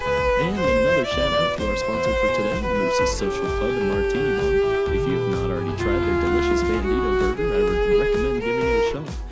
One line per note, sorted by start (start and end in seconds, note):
0.00 0.50 B4
0.56 1.04 C5
1.04 1.56 D5
1.58 2.62 C5
2.62 3.14 B4
3.18 5.77 G4
5.77 6.83 F4
6.83 7.35 F#4
7.36 8.40 G#4
8.40 8.93 A#4